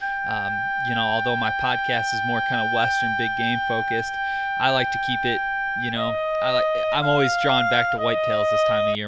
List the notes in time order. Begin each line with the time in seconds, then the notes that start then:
0.00 G5
5.96 D#5
7.00 F5
7.97 D#5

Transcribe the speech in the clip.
um, you know, although my podcast is more kind of Western big game focused, I like to keep it, you know, I like I'm always drawn back to whitetails this time of year.